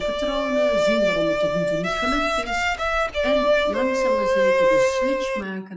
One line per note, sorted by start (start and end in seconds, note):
0.00 1.83 D5
1.83 2.45 E5
2.46 2.77 F5
2.78 3.08 E5
3.13 3.73 D5
3.73 5.42 C5